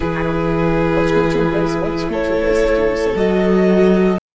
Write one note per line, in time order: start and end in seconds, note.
0.00 2.08 E3
0.00 3.15 E4
0.00 2.10 G#4
0.00 2.10 B4
2.08 3.13 A3
2.08 4.18 A4
2.08 3.16 C#5
3.15 4.18 F#3
3.15 4.18 F#4
3.15 4.18 D#5